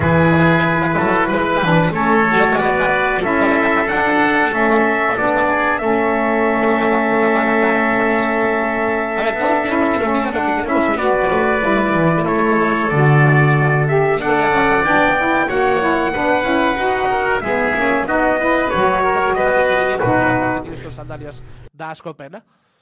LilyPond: <<
  \new Staff \with { instrumentName = "trumpet" } { \time 4/4 \tempo 4 = 93 b'2. cis''4 | d''4 e''4 fis''4 e''4 | d''4 e''2.~ | e''1 |
fis''8 e''8 d''2 cis''4 | d''4. e''8 fis''4 g''4 | fis''2. e''4 | dis''4 cis''4 dis''4 b'4 | }
  \new Staff \with { instrumentName = "oboe" } { \time 4/4 gis'4. a'8 b'4 a'4 | b'4 a'2.~ | a'8 gis'8 a'2.~ | a'1~ |
a'4 b'2 a'4~ | a'2 d''2 | cis''4 b'4. ais'8 gis'4 | fis'8 b'4 ais'8 b'4 fis'4 | }
  \new Staff \with { instrumentName = "saxophone" } { \time 4/4 e'2~ e'8 d'8 cis'8 fis'8~ | fis'4 e'4 d'4 cis'4 | d'4 cis'2.~ | cis'2~ cis'8 d'8 e'8 cis'8 |
d'8 e'8 fis'4 e'2 | fis'4. g'8 a'4 d'8 e'8 | fis'8 e'8 d'8 e'8 fis'4 b8 cis'8 | dis'8 e'8 fis'2 dis'4 | }
  \new Staff \with { instrumentName = "double bass" } { \time 4/4 e4. fis8 gis8 e8 a4 | b4 cis'4 d'4 a4 | b4 a2.~ | a2~ a8 b8 cis'8 a8 |
d'8 cis'8 b8 a8 g8 e8 a4 | d2 d'8 cis'8 b4 | ais4 b8 cis'8 dis'4 gis8 ais8 | b4 fis4 b4 b,4 | }
>>